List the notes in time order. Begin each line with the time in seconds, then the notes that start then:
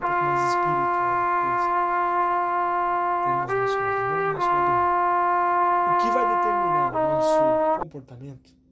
0.02 F4
3.48 G4
4.36 F4
6.92 D#4